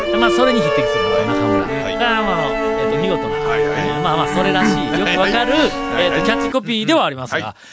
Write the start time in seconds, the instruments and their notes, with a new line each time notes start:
0.00 cello A#3, viola F4, violin D5
0.47 viola A4
0.62 violin C#5
0.81 violin D5
1.24 violin D4, viola G4
1.65 cello A3, viola C#4, violin A4 E5
3.26 cello D3, viola D4, violin F#5
4.89 cello D4
5.31 violin B4
5.70 cello A#3, viola C#4, violin C#5